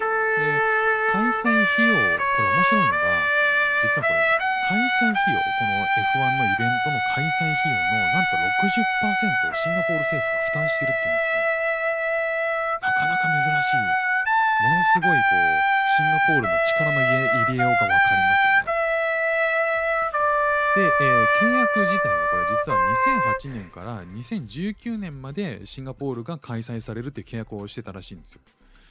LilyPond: \new Staff \with { instrumentName = "trumpet" } { \time 4/4 \tempo 4 = 82 a'2 d''4 cis''4 | d''4. e''8 fis''4 g''4~ | g''4 fis''2.~ | fis''4 e''2.~ |
e''4. fis''2 a''8~ | a''8 g''2 e''4. | f''8 g''4 e''2 d''8~ | d''2. c''4 | }